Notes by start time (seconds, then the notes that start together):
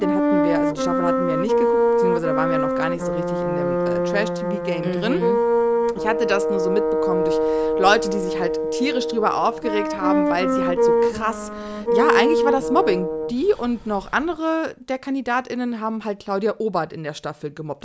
0.00 D4
0.76 C4
1.46 A#3
2.22 C4
2.99 F3
5.19 A#3
5.95 D#3
9.62 D#4
10.00 D4
10.37 C4
10.75 A#3
11.10 G#3
11.84 A#3
12.58 D#3